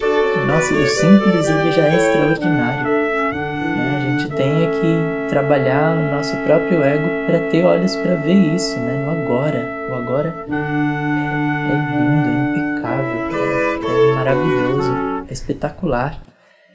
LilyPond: <<
  \new Staff \with { instrumentName = "trumpet" } { \time 4/4 \tempo 4 = 126 d''2. g''4~ | g''4 fis''4 e''4 fis''4~ | fis''4 e''2.~ | e''1~ |
e''1~ | e''2 fis''2~ | fis''2. e''4 | d''4 cis''4 b'4 a'4 | }
  \new Staff \with { instrumentName = "violin" } { \time 4/4 a'4 b'8 cis''8 d''2 | cis''4 a'2.~ | a'1~ | a'1~ |
a'1~ | a'1~ | a'1 | b'4 a'4 fis'2 | }
  \new Staff \with { instrumentName = "clarinet" } { \time 4/4 fis'2 b'8 a'8 g'4 | e'4 d'4. cis'8 d'4~ | d'4 cis'2.~ | cis'1~ |
cis'1~ | cis'2 d'2~ | d'2. e'4~ | e'2 d'4 cis'4 | }
  \new Staff \with { instrumentName = "tuba" } { \time 4/4 d'8 cis'8 b8 a8 g8 fis8 e4 | a4 d'4 a4 d8 e8 | fis8 d8 a2.~ | a1~ |
a1~ | a2 d2~ | d4 d'2 cis'4 | gis4 a4 b4 fis4 | }
>>